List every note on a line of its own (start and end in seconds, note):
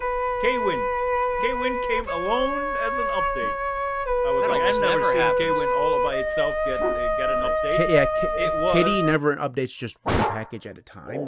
0.00 2.02 B4
2.06 4.06 C#5
4.06 6.09 B4
6.10 9.15 D#5